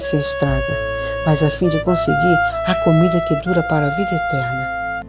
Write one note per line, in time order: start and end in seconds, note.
0.00 1.60 C#5
1.62 1.85 D5
1.85 2.06 E5
2.06 2.51 F5
2.51 3.42 E5
3.45 5.02 F5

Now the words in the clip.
se estraga, mas a fim de conseguir a comida que dura para a vida eterna.